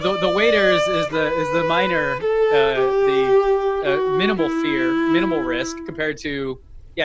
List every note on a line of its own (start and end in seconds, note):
0.00 1.09 D5
1.11 2.20 B4
2.21 2.75 A4
2.75 3.84 G4
3.84 4.37 F#4
4.37 6.00 E4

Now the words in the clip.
the, the waiters is the is the minor uh the uh, minimal fear minimal risk compared to yeah